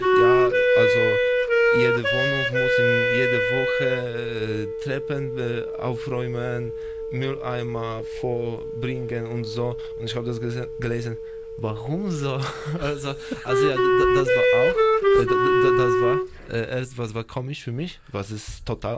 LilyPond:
\new Staff \with { instrumentName = "clarinet" } { \time 4/4 \tempo 4 = 118 fis'4 b'2 ais'4 | cis''4 b'2. | a'1~ | a'1~ |
a'1~ | a'1~ | a'2~ a'8 g'8 fis'4 | b'4 a'8 g'8 fis'2 | }